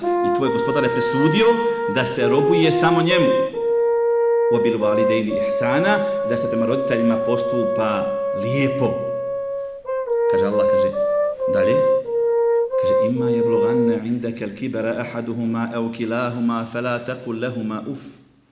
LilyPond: \new Staff \with { instrumentName = "horn" } { \time 4/4 \tempo 4 = 137 f'4 ais'2.~ | ais'4 gis'4 f'4 c''4 | ais'2. c''4 | cis''1~ |
cis''1~ | cis''2~ cis''8 c''8 ais'4 | c''4 d''4 c''4. ais'8~ | ais'4 c''4 ais'2 | }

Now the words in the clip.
I tvoj gospodar je presudio da se robuje samo njemu. وَبِلْوَالِدَيْنِ إِحْسَانَ Da se prema roditeljima postupa lijepo. Kaže Allah, kaže, dalje, Kaže, ima je bloganne inda kel kibera ahaduhuma au kilahuma fela takul lehuma uf.